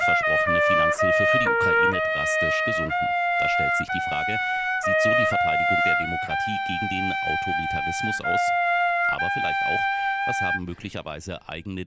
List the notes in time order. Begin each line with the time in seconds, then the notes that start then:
0.00 F5
0.22 D#5
0.46 D5
0.97 D#5
1.46 A#4
1.92 D#5
2.89 F5
3.88 F#5
4.83 D#5
5.30 F5
6.03 F#5
6.29 G5
8.23 F5
9.17 G5